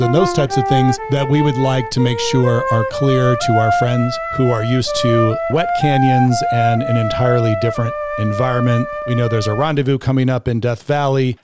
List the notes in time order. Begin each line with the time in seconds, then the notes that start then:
0.00 F4
0.48 G4
0.97 A4
1.96 A#4
2.43 C5
2.91 D5
3.39 F5
3.85 E5
4.85 D5
5.30 E5
5.55 F5
5.79 G5
6.29 F5
6.77 E5
7.74 D5